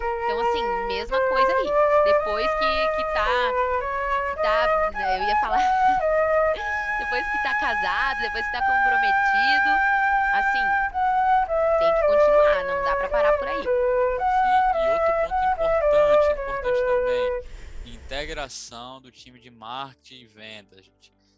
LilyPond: \new Staff \with { instrumentName = "flute" } { \time 4/4 \tempo 4 = 110 ais'2 c''4 d''4 | dis''2 b'4 cis''4 | dis''4 gis''16 fis''16 gis''8 fis''4 dis''4 | gis''2.~ gis''8. g''16~ |
g''1 | fis''4 e''4 d''4 cis''4 | d''8 cis''8 b'4 fis''4 e''4 | fis''8 e''8 d''4 cis''8 b'4. | }